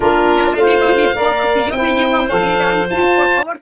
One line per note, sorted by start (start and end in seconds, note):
0.00 0.54 A#3
0.00 0.56 D4
0.00 0.57 F4
0.00 0.56 A#4
0.54 1.12 A3
0.54 1.14 F4
0.54 1.71 F5
0.60 1.15 C5
1.13 1.71 A#3
1.13 1.72 A#4
1.13 1.73 D5
1.71 2.30 C4
1.71 2.30 E4
1.71 3.43 C5
1.71 2.29 G5
2.29 2.89 F3
2.29 2.87 A4
2.29 2.86 F5
2.90 3.43 F4
2.90 3.43 A5